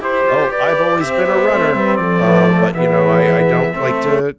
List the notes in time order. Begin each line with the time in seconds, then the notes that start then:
0.00 E4 G4 C5
0.25 F4
0.49 G4 B4 D5
1.00 C4 C5 E5
1.25 B3
1.49 A3 C4
1.74 G3 B4
1.96 F3 A4 D5
2.24 B3
2.50 A3
2.73 E3 B3 G#4 E5
3.72 A3 C4 A4